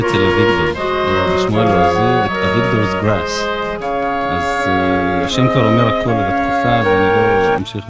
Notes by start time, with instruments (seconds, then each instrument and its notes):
0.00 bassoon A#3, clarinet F4, oboe A#4, flute C#5
0.74 bassoon G#3, clarinet F#4, oboe C5, flute D#5
1.14 bassoon F#3
1.50 bassoon F3, clarinet G#4, oboe C#5, flute F5
1.93 flute F#5
2.27 bassoon F#3, clarinet A#4, flute D#5
3.02 bassoon G#3, clarinet G#4, oboe C5
3.79 bassoon C#3, oboe C#5, flute F5
4.57 bassoon C#4
5.29 bassoon C4, flute D#5, oboe D#5
6.05 bassoon C#4, oboe C#5, flute F5
6.82 bassoon A#3, clarinet A#4, flute G5